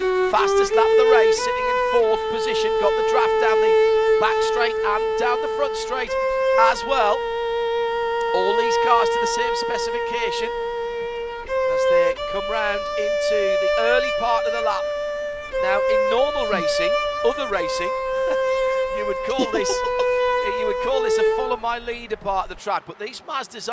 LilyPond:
\new Staff \with { instrumentName = "violin" } { \time 4/4 \tempo 4 = 89 fis'8 g'8 a'4 b'4 a'4~ | a'1~ | a'4 c''4 ais'2~ | ais'1~ |
ais'4 c''4 d''2~ | d''2. c''4 | d''2 c''2~ | c''4 b'2 a'4 | }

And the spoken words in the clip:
fastest lap of the race, sitting in fourth position. Got the draft down the back straight and down the front straight as well. All these cars to the same specification as they come round into the early part of the lap. Now, in normal racing, other racing, you would call this you would call this a follow my leader part of the track, but these Mazdas